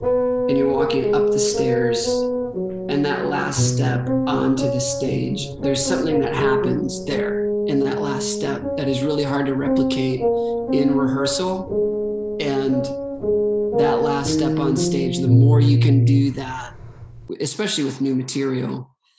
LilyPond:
\new Staff \with { instrumentName = "tuba" } { \time 4/4 \tempo 4 = 118 b4. ais8 gis4 ais4 | b4 fis2 b,4 | c'4 cis'4 cis4 cis'8 c'8 | ais8 gis8 fis4 gis2~ |
gis4 cis'2 c'4 | ais4 c'4 cis'4 gis4~ | gis4 cis'4 gis4 ais4 | dis4 f4 ais,2 | }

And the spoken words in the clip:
and you're walking up the stairs and that last step onto the stage, there's something that happens there in that last step that is really hard to replicate in rehearsal. And that last step on stage, the more you can do that, especially with new material.